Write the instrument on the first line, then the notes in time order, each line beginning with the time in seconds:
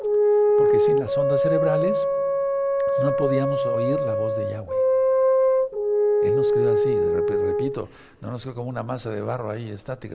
horn
0.00 G#4
1.05 C#5
4.68 C5
5.72 G#4